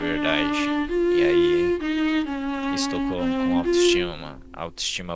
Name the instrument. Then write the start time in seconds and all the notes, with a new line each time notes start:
viola
0.00 D4
0.88 F4
1.80 D#4
2.25 C#4
3.17 C4
3.64 F4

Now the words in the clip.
verdade. E aí. Estou com, com autoestima, autoestima